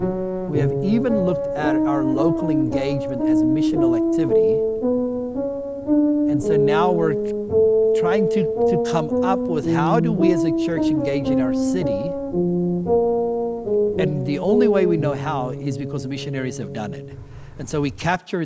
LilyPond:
\new Staff \with { instrumentName = "tuba" } { \time 4/4 \tempo 4 = 112 fis4 cis4 cis'4 dis'4 | e'8 dis'8 cis'4 dis'4 e'4 | a4 b4 cis'4 d'4 | gis2 a2 |
ais4 b4 e4 e'4 | dis'8 cis'8 c'4 cis'4 f4 | ais4. gis8 fis4 gis4 | cis1 | }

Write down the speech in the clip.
We have even looked at our local engagement as missional activity. And so now we're trying to, to come up with how do we as a church engage in our city? And the only way we know how is because missionaries have done it. And so we capture